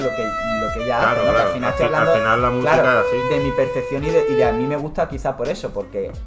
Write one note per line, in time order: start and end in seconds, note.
0.00 0.78 E5
0.78 1.58 D5
1.61 2.40 C#5
2.40 4.00 B4
4.00 4.80 A4